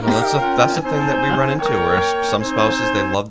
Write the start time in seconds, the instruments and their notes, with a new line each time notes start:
0.00 bassoon D#4, clarinet G4, oboe A#4, flute G5
0.39 bassoon C#4, clarinet F4
0.79 bassoon C4, clarinet D#4, oboe C5, flute G#5
1.58 bassoon A#3, clarinet A#4, oboe C#5, flute G5
2.37 bassoon C4, clarinet D#4, oboe C5, flute G#5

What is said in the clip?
Well, that's a, that's the thing that we run into, where some spouses they love